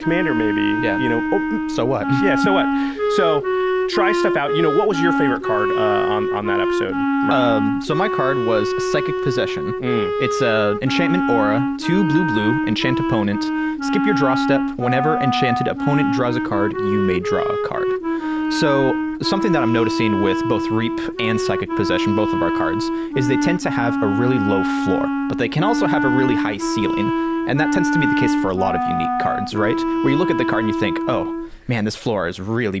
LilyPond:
\new Staff \with { instrumentName = "clarinet" } { \time 4/4 \tempo 4 = 61 dis'2 cis'4 gis'8 fis'8 | f'8 gis'8 cis'8 fis'4 f'8 cis'4 | fis'2 gis'4 cis'4 | dis'4 e'8 dis'8 cis'4 b4 |
cis'8 dis'16 e'16 fis'8 gis'8 fis'16 e'16 dis'4 e'8~ | e'4. fis'8 e'4. d'8 | cis'2 d'4 e'4 | d'4 b4 e'2 | }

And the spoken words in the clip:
Commander, maybe. Yeah. You know. Oh, mm. so what? yeah. So what? So try stuff out. You know, what was your favorite card uh, on on that episode? Um, so my card was Psychic Possession. Mm. It's a enchantment aura, two blue blue, enchant opponent. Skip your draw step. Whenever enchanted opponent draws a card, you may draw a card. So something that I'm noticing with both Reap and Psychic Possession, both of our cards, is they tend to have a really low floor, but they can also have a really high ceiling. And that tends to be the case for a lot of unique cards, right? Where you look at the card and you think, oh, man, this floor is really